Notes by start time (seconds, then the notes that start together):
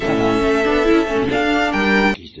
0.00 A2 C#4 A4 E5
0.43 A3
0.65 B3 D4
0.84 E4
0.91 C#4
1.06 A3 C#4
1.29 D4 F5
1.70 G3 A#4 G5